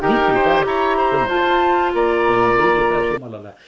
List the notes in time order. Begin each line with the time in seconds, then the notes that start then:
0.00 D#4 G4 A#4 G5
0.34 C5
0.64 E4 C#5 A#5
0.97 C5
1.28 F4 A5
1.93 A#3 D5 A#5